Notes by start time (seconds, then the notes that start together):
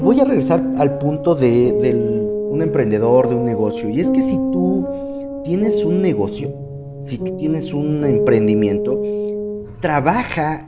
0.00 C4
0.80 C#4
1.63 G#3
3.17 A#3
4.02 C4
4.80 C#4
5.59 G#3
6.39 C#3
7.18 F#3
8.01 G#3